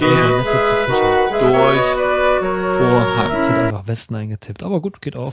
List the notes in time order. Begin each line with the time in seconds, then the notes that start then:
0.00 B3 F#4 B4 D#5
0.42 G#3 G#4 E5
0.86 D#3 F#4 F#5
1.29 G#3 G#4 E5
1.52 A#3 F#4 C#5
1.73 B3 D#5
1.96 B4 D5
2.40 F#3 A#4 C#5
3.29 C#4 E4 E5